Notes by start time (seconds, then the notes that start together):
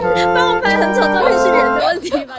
0.00 F3 F4 A4 F5
0.62 G3 D#4 A#4 G5
0.92 D4
1.21 A3 C4 C5 F5